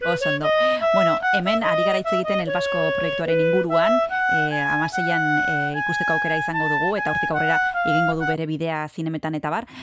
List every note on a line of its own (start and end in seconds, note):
0.01 0.20 B4
0.20 0.41 C#5
0.41 0.80 D#5
0.80 1.21 E5
1.21 1.41 F#5
1.44 1.61 E5
1.61 2.02 D#5
2.04 2.23 E5
2.23 2.44 D#5
2.46 3.25 C#5
3.25 3.66 B4
3.68 4.09 E5
4.09 4.50 F#5
4.50 4.91 G#5
4.91 5.73 F#5
5.73 6.52 G#5
6.52 6.93 A5
6.96 7.32 G#5
7.32 7.73 F#5
7.73 8.13 F5
8.19 8.35 F#5